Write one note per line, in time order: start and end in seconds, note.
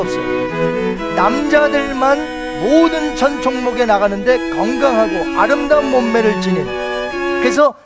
0.00 0.49 B2
0.00 0.49 D#4
0.00 0.47 F#4
0.00 0.95 B4
0.49 0.73 E3
0.49 0.96 B3
0.49 0.73 G#4
0.73 0.96 F#3
0.73 0.96 A4
0.96 1.43 G#3
0.96 1.91 E4
0.96 1.43 B4
0.96 1.45 E5
1.43 1.90 A3
1.43 1.91 C#5
1.43 4.27 F#5
1.91 4.28 B3
1.91 4.26 D#4
1.91 5.22 B4
4.26 5.68 E4
4.26 4.75 E4
4.26 5.69 G#5
4.75 5.22 D#4
5.22 5.45 C#4
5.22 6.64 C#5
5.45 5.68 B3
5.68 5.92 A3
5.68 7.10 F#4
5.68 6.66 A5
5.93 6.16 G#3
6.17 6.63 F#3
6.63 7.10 B3
6.63 7.10 D5
6.63 7.57 G#5
7.10 7.57 C#4
7.10 7.57 F4
7.10 7.57 C#5